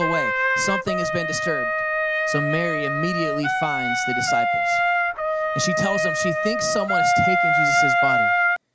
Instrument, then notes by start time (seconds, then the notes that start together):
trumpet
0.00 C5
0.86 D#5
3.43 F#5
4.27 F5
5.17 D#5
6.88 F5